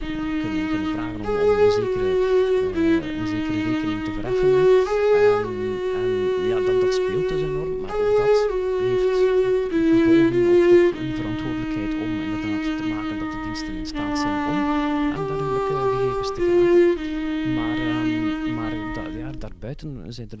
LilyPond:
\new Staff \with { instrumentName = "viola" } { \time 4/4 \tempo 4 = 99 dis'2 gis'4 fis'4~ | fis'8 e'8 dis'2 fis'4 | gis'4 fis'2.~ | fis'4 gis'4 fis'2 |
e'4 f'4 dis'2~ | dis'2. d'4~ | d'4 g'2 f'4 | dis'1 | }